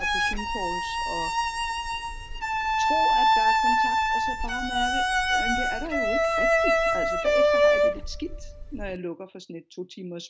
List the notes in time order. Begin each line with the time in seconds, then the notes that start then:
0.00 G#5
0.36 A#5
2.41 A5
4.48 F#5
5.90 E5
7.24 D5